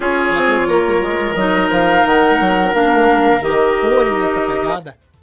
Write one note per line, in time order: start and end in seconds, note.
0.00 0.32 C#4
0.00 1.35 F4
0.00 0.68 G#4
0.00 1.35 C#5
0.36 0.67 C4
0.67 1.02 A#3
0.67 4.76 A#4
1.02 1.35 G#3
1.35 1.69 F#3
1.35 2.72 D#4
1.35 1.69 D#5
1.69 2.03 F3
1.69 2.06 F5
2.05 2.39 D#3
2.05 2.74 F#5
2.40 2.73 F#3
2.72 3.40 A#3
2.72 3.40 D4
2.72 3.42 F5
3.40 4.09 D#3
3.40 4.76 G4
3.40 4.76 D#5
4.09 4.76 D#4